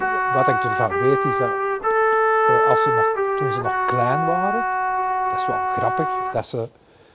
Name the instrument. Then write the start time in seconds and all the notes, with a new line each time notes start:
trombone
0.00 F#4
0.90 G4
1.83 A4
3.15 G4
3.64 F#4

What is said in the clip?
wat ik ervan weet is dat eh, als ze nog, toen ze nog klein waren, dat is wel grappig, dat ze,